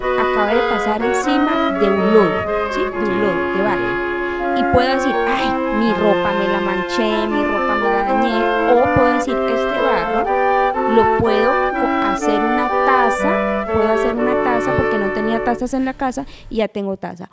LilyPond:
<<
  \new Staff \with { instrumentName = "flute" } { \time 4/4 \tempo 4 = 123 dis''4 f''4 fis''4 e''4 | dis''4. cis''2~ cis''8~ | cis''4 f''4 g''4. gis''8~ | gis''16 a''2.~ a''8. |
g''4 f''2 e''4~ | e''8 f''8 g''4 a''4 g''4~ | g''4 fis''4 g''4 e''4~ | e''4 d''2. | }
  \new Staff \with { instrumentName = "oboe" } { \time 4/4 b'2 cis''8 dis''4 cis''8~ | cis''4 c''4 gis'2~ | gis'2 cis''4 c''4~ | c''2. d''4~ |
d''8 c''4. d''4 c''4~ | c''4 d''4 a'4 d''4 | e''4 d''2. | cis''4 a'2. | }
  \new Staff \with { instrumentName = "clarinet" } { \time 4/4 fis'4 gis'4 fis'8 dis'8 e'8 gis'8 | a'4 gis'8 fis'8 f'2~ | f'2. e'4 | f'1~ |
f'8 e'8 f'8 e'8 d'4 g'4 | a'4 g'4 fis'4 g'8 fis'8 | e'4 a'4 g'4 b'4 | a'8 g'8 fis'2. | }
  \new Staff \with { instrumentName = "bassoon" } { \time 4/4 b4 ais8 gis8 ais8 c'8 cis'4 | fis4 gis4 cis2~ | cis4 cis'4 c'8 ais8 c'4 | f2 f'8 e'8 d'8 c'8 |
ais8 c'8 a4 b4 c'4 | b8 a8 b4 c'8 a8 b4 | cis'4 d'4 b4 g4 | a4 d2. | }
>>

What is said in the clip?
acabé de pasar encima de un lodo, ¿sí? De un Sí, lodo, de barro. Y puedo decir, ay, mi ropa me la manché, mi ropa me la dañé. O puedo decir, este barro lo puedo hacer una taza puedo hacer una taza porque no tenía tazas en la casa y ya tengo taza.